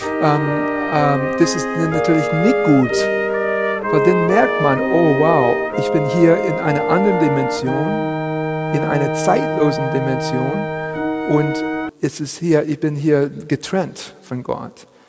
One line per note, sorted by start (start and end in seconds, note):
0.00 0.46 D#4
0.00 1.41 G4
0.00 0.95 A#4
0.00 1.90 D#5
0.46 0.94 D4
0.95 1.90 C4
0.95 1.90 C5
1.41 2.84 G#4
1.90 2.38 A#3
1.90 2.85 D5
1.90 2.82 F5
2.38 2.86 G#3
2.82 3.82 G3
2.82 3.81 A#4
2.82 3.30 D#5
2.82 3.79 D#5
3.33 3.80 D5
3.79 4.27 G#3
3.79 6.65 D#4
3.79 4.75 G#4
3.79 4.28 C5
4.27 4.75 A#3
4.27 4.76 D5
4.76 5.24 C4
4.76 5.70 G4
4.76 5.71 D#5
5.24 5.71 A#3
5.70 6.66 G#3
5.70 6.64 C5
5.70 7.63 F5
6.64 7.62 A#3
6.64 7.60 D4
6.64 11.88 A#4
7.61 10.95 D#3
7.61 11.89 D#4
7.61 10.93 G5
10.93 11.89 D#4
10.93 11.89 F#5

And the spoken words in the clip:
ähm, ähm, das ist natürlich nicht gut, weil dann merkt man, oh wow, ich bin hier in einer anderen Dimension, in einer zeitlosen Dimension und es ist hier, ich bin hier getrennt von Gott.